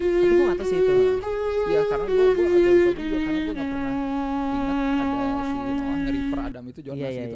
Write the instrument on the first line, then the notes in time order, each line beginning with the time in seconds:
viola
0.00 F4
0.60 F#4
1.22 G#4
2.08 F#4
2.35 F4
2.97 D#4
3.55 C#4